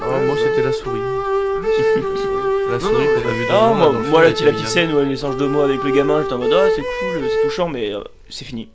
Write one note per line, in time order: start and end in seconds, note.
0.00 0.80 A4
0.85 1.63 G4
1.63 2.01 A4
2.01 2.81 G4
2.84 3.23 A4
3.23 3.61 B4
3.61 5.21 A4
5.26 6.41 G4
6.41 6.80 A4
6.80 7.20 B4
7.20 7.60 A4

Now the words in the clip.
Oh, Ouais, Moi c'était la souris. Ouais, c'est la souris. La Non, souris non, qu'on mais- a vue deux Non, secondes, là, moi, dans le moi, film, la, elle était la petite mignonne. scène où elle échange deux mots avec le gamin, j'étais en mode ah c'est cool, c'est touchant, mais euh, c'est fini.